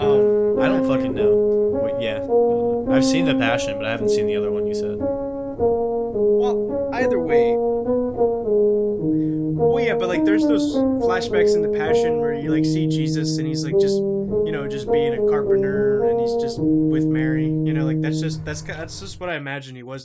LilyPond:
\new Staff \with { instrumentName = "tuba" } { \time 4/4 \tempo 4 = 105 gis4 c'4 gis4 cis'4 | ais4 c'4 cis'4 gis4~ | gis8. cis'4 ais4 gis4 cis'16~ | cis'16 b8 ais4 b8 ais8 gis4 dis16~ |
dis8. ais4 dis'8 d'8 c'8 ais8 gis16~ | gis8. ais4 dis2~ dis16 | g4 gis4 ais8 gis8 g8 gis8 | ais4 dis2. | }